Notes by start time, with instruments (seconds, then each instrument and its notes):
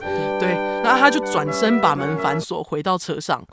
0.00 tuba G3, trombone D4, horn B4, trumpet G5
1.21 trumpet F#5
1.44 trombone C#4, trumpet E5
1.69 trombone B3
1.94 tuba F#3, trombone C#4, horn A#4, trumpet F#5
2.17 trumpet E5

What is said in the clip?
对。对，然后他就转身把门反锁，回到车上。